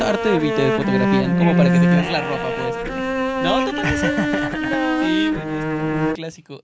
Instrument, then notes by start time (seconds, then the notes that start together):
cello
0.00 A#3
0.40 A3
0.83 G3
1.24 F3
2.03 A#3
2.88 C4
3.69 D4
4.52 D#4
5.35 D#3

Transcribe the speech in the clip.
arte y te fotografían como para que te quites la ropa, pues. arte. ¿No? ¿Topan eso? No. Sí, bueno, es como un clásico.